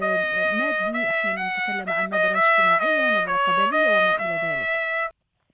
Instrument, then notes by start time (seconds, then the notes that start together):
trumpet
0.00 D#5
0.93 E5
1.36 F#5
1.86 E5
2.11 D#5
2.34 E5
2.79 D#5
3.26 C#5
3.71 D#5
4.18 E5